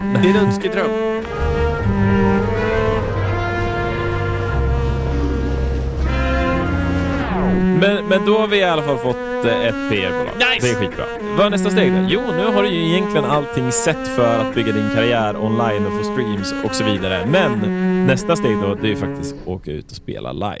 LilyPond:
\new Staff \with { instrumentName = "cello" } { \time 4/4 \tempo 4 = 99 g4 a4 ais4 g4 | a4 ais2.~ | ais2 c'4 cis'4 | fis4 gis4 ais4 b4 |
cis'8 b8 ais8 b8 ais8 gis8 fis4 | b4 gis4 ais4 c'4 | cis'4 gis2 cis'8 c'8 | ais8 gis8 fis4 gis4 cis4 | }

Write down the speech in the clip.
Det är en önskedröm. Men, men då har vi i alla fall fått ett PR-bolag. Nice! Det är skitbra. Vad är nästa steg då? Jo, nu har du ju egentligen allting sett för att bygga din karriär online och få streams och så vidare. Men nästa steg då, det är ju faktiskt att åka ut och spela live.